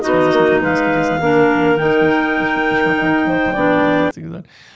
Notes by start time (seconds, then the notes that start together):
0.00 B3 D#4 F#4 D#5
0.31 A#3
0.60 G#3 B4 F5
1.20 A#3 D4 A#4
1.77 D#3 D#4 G5
2.96 D#4
3.27 C5
3.53 B3 D4 D5